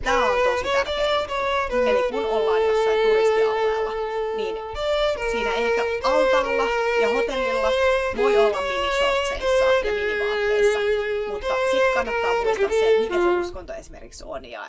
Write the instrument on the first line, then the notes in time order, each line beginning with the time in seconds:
violin
0.04 B4
0.63 C#5
0.85 D5
1.28 C#5
1.69 B4
2.11 A4
4.74 D5
5.16 A#4
6.01 C5
6.43 A#4
7.30 C5
8.16 G#4
8.53 C#5
9.40 C5
9.82 G#4
11.41 C5
12.05 A#4
12.44 A4
12.57 G4
12.69 A4
13.09 F4